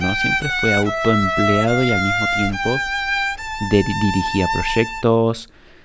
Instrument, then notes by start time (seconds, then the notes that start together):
violin
0.00 G5
0.41 F#5
0.85 E5
1.67 F5
2.52 G5
3.37 A5